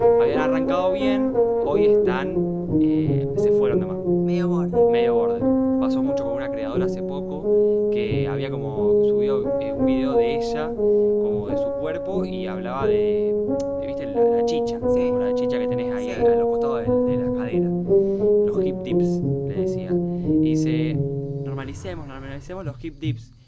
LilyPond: \new Staff \with { instrumentName = "tuba" } { \time 4/4 \tempo 4 = 89 ais8 c'8 cis'8 c'8 ais8 gis8 fis8 f8 | dis8 cis8 gis8 fis8 f4 ais4 | c'4 cis'4 fis4 gis4 | cis4 gis4 cis'8 c'8 ais4 |
gis4 cis'4 fis4 gis4 | cis'4 ais4 b2 | ais4 b4 f8 g8 gis8 fis8 | f8 cis8 fis8 f8 dis4 cis4 | }